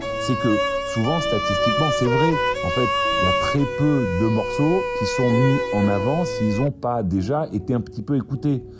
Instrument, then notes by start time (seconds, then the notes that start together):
violin
0.01 C#5
1.03 D5
2.05 A#4
2.30 B4
2.54 C#5
3.58 B4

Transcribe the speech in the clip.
c'est que souvent statistiquement c'est vrai. En fait, il y a très peu de morceaux qui sont mis en avant s'ils n'ont pas déjà été un petit peu écoutés.